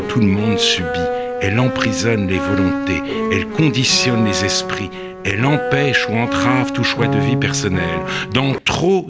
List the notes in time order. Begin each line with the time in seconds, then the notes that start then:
0.00 G#3
0.39 A#3
0.78 B3
1.54 C4
2.31 C#4
3.12 A3
3.50 G#3
3.89 F#3
5.46 B3
6.21 C#4
6.96 C#3
7.74 F#3